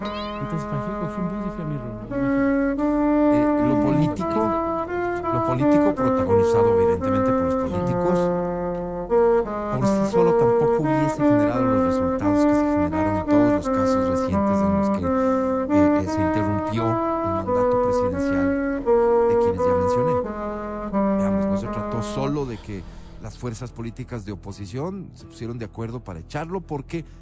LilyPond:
\new Staff \with { instrumentName = "bassoon" } { \time 4/4 \tempo 4 = 86 gis2. cis'4 | d'2 e'4 f'8 e'8 | d'8 c'8 ais4 c'4 f4~ | f4 ais8 gis8 g8 ais4 dis'8 |
d'8 c'4 d'4 dis'8 d'8 c'8~ | c'8 g4 c'4 d'8 dis'4 | e'4 b4 cis'4 ais4 | b4 gis4 g4 gis4 | }